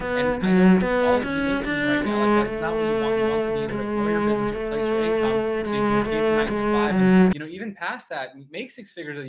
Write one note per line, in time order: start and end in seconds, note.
0.00 0.40 B3
0.41 0.81 F#3
0.81 1.22 B3
1.23 1.64 C#4
1.65 2.04 D4
2.04 2.45 G#3
2.45 3.69 A3
3.71 4.53 G#3
4.53 5.65 A3
5.65 6.05 G#3
6.05 6.46 A3
6.49 6.90 G#3
6.90 7.31 F#3